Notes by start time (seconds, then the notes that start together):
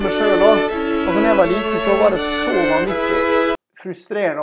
0.00 D4 F#4 A4 D5
0.68 C#4 E4 E5
1.06 B4
1.41 A3 A4 C#5
2.13 D4 D5 F#5
2.50 C5
2.85 E4 G#4 B4 E5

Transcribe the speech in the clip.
meg sjøl òg. Altså, når jeg var liten, så var det så vanvittig frustrerende